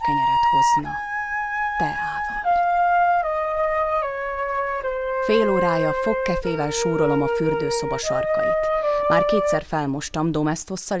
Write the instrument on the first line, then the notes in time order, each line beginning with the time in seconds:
flute
0.00 A#5
0.84 G#5
2.44 F5
3.23 D#5
4.02 C#5
4.82 C5
6.43 A#4
8.03 D#5
8.82 D5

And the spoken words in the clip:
kenyeret hozna, teával. Fél órája fogkefével súrolom a fürdőszoba sarkait. Már kétszer felmostam domesztosszal